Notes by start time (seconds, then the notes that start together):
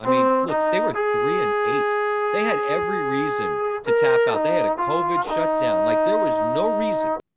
0.04 C4
0.48 D#4
0.94 G#4
3.85 A#4
4.33 D#4
4.77 F4
5.29 D#4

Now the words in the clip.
I mean, look, they were three and eight. They had every reason to tap out. They had a COVID shutdown. Like there was no reason,